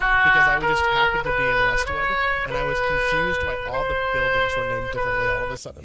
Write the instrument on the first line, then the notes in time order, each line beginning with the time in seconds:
oboe
0.00 F#4
0.61 A#4
1.24 B4
1.86 C#5
2.50 B4
3.71 C5
4.95 B4